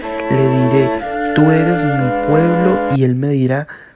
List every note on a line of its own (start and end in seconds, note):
0.00 1.01 A3
0.00 1.00 E4
0.00 1.02 C#5
0.00 1.00 A5
1.00 2.96 D4
1.00 1.99 D4
1.00 1.97 A4
1.00 2.96 F5
1.97 2.96 G#3
1.97 2.96 B4